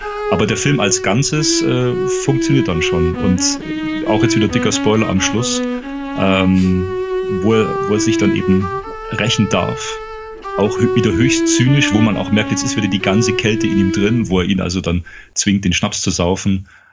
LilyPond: \new Staff \with { instrumentName = "viola" } { \time 4/4 \tempo 4 = 134 gis'4 fis'2 e'4 | fis'4 e'4 fis'4 b8 cis'8 | dis'4 e'4 b8 cis'8 dis'8 cis'8 | b4 cis'4.~ cis'16 fis'4~ fis'16~ |
fis'8. g'4 e'4 fis'8 g'8 a'16~ | a'2.~ a'16 g'8 fis'16~ | fis'8. e'4~ e'16 d'4 cis'4~ | cis'4 fis'4 e'2 | }